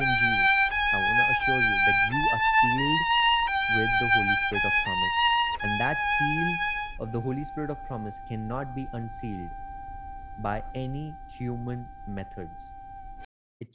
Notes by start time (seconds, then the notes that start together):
0.00 G5
0.70 G#5
1.40 G5
2.11 A5
2.77 A#5
3.47 G5
4.53 G#5
4.85 A#5
5.59 G#5
6.98 G5